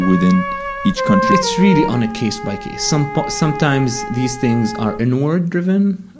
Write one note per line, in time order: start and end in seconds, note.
0.00 0.95 C#5
0.96 1.42 C5
1.42 1.89 A#4
1.90 5.00 G#4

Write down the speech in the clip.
within each country? It's really on a case by case. Some sometimes these things are inward driven.